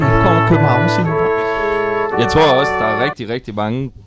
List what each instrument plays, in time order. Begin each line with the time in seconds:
0.00 tuba A2, trombone C#4, horn E4, trumpet A4
0.51 trombone D4, trumpet B4
1.02 trombone E4, horn A4, trumpet C#5
1.09 tuba A3
1.57 tuba G#3
2.11 tuba F#3, trombone F#4, trumpet D5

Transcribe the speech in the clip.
Nu kommer København og Simon frem. Jeg tror også, der er rigtig, rigtig mange